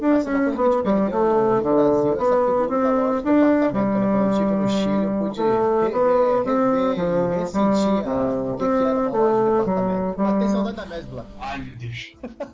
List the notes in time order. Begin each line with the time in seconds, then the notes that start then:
0.00 D4
0.24 C#4
0.56 B3
0.84 G3
1.11 A3
1.62 D3
2.17 B3
2.68 C4
3.24 D4
3.73 G3
5.36 A3
5.91 B3
6.44 C4
6.95 F3
7.53 G3
8.03 C3
8.58 C4
9.11 A3
9.65 F#3
10.16 G3